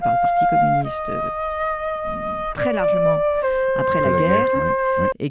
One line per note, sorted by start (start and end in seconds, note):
0.00 0.83 F5
0.83 2.54 D#5
2.57 3.42 D5
3.42 5.12 C5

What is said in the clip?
par le Parti communiste très largement après, la, guerre, et